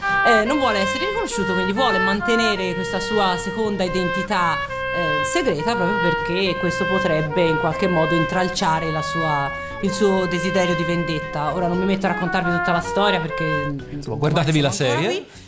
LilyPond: \new Staff \with { instrumentName = "oboe" } { \time 4/4 \tempo 4 = 140 g'4 c''2 ais'4 | a'4 f'4 ais'2~ | ais'4 c''4 cis''4 c''4~ | c''4 ais'2 c''4~ |
c''4 ais'4 c''2 | cis''2. c''4~ | c''2. ais'4 | gis'8 fis'8 f'4 ais'4 c''4 | }